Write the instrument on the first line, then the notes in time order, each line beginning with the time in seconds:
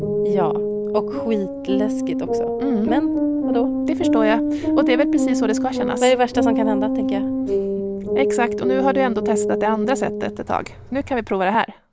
tuba
0.00 G#3
1.12 C#4
1.67 C4
2.27 A#3
2.86 D#4
3.14 D4
3.41 C4
4.00 D4
4.62 D#4
5.16 C4
5.74 B3
6.34 C4
7.46 G3
8.05 G#3
8.61 G3
9.18 G#3